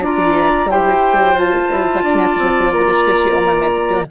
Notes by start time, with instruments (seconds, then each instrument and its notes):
0.00 bassoon D4, clarinet F4, oboe D5, flute A#5
0.68 bassoon E4, clarinet G4, oboe C5, flute G5
1.34 bassoon F4, clarinet F4, flute A5
1.71 bassoon E4
2.03 bassoon D4, oboe D5
2.38 bassoon C4
2.71 bassoon A#3, flute A#5